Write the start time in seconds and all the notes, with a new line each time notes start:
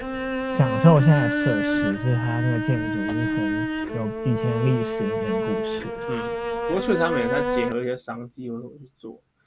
0.00 C4
0.97 D4
1.94 D#4
3.87 A3
5.82 A#3
6.77 B3